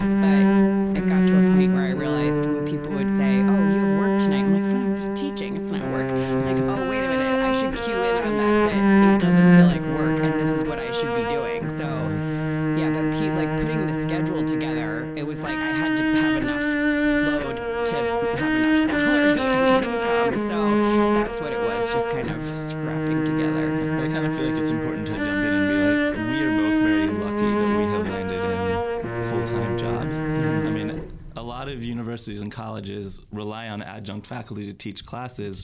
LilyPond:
\new Staff \with { instrumentName = "cello" } { \time 4/4 \tempo 4 = 62 g4 fis4 d4 g4~ | g2 c4 c'4 | ais8 gis8 g8 f8 dis4 ais4 | dis1 |
dis'4 d'4 ais4 dis'8 d'8 | c'8 ais8 gis4 ais4 dis4~ | dis2 d'4 dis'4 | gis4 ais4 ais,4 dis4 | }